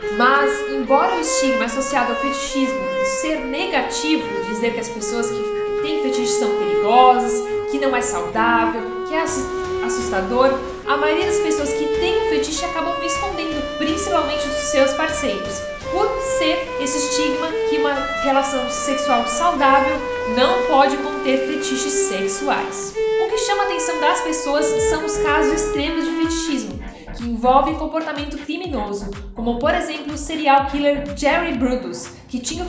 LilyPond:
\new Staff \with { instrumentName = "violin" } { \time 4/4 \tempo 4 = 72 gis'4 ais'8 c''8 cis''4 c''4 | ais'2 gis'2~ | gis'2 e'8 fis'4.~ | fis'4 gis'4 a'4 cis''4 |
d''2. c''4 | b'4 a'8 e''8 d''4. c''8 | b'4 g'2~ g'8 a'8 | b'4. a'8 gis'4 e'4 | }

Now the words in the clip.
Mas, embora o estigma associado ao fetichismo ser negativo, dizer que as pessoas que têm fetiche são perigosas, que não é saudável, que é assustador, a maioria das pessoas que têm um fetiche acabam escondendo, principalmente dos seus parceiros por ser esse estigma que uma relação sexual saudável não pode conter fetiches sexuais. O que chama a atenção das pessoas são os casos extremos de fetichismo, que envolvem comportamento criminoso, como por exemplo o serial killer Jerry Brutus, que tinha o